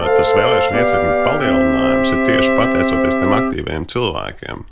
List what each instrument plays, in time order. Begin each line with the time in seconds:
0.00 tuba A3, trombone A4, horn C5, trumpet F5
0.72 tuba B3, trombone G4, horn D5
1.40 tuba C4, horn C5, trumpet E5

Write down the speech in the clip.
tas vēlēšana iecirkņu palielinājums ir tieši pateicoties tiem aktīviem cilvēkiem.